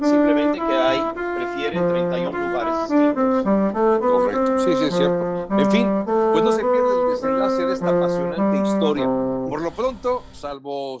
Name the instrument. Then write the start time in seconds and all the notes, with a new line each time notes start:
bassoon
0.00 D4
0.57 E4
1.15 F4
1.73 F3
2.31 F4
2.60 E4
2.88 D4
3.14 C4
3.44 G3
3.73 A3
3.99 B3
4.32 C4
4.89 F3
5.49 G3
6.05 A3
6.60 B3
7.21 C4
7.80 F3
8.35 G3
8.95 C3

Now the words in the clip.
simplemente que hay, prefieren 31 lugares distintos. Correcto, sí, sí, es cierto. En fin, pues no se pierde el desenlace de esta apasionante historia. Por lo pronto, salvo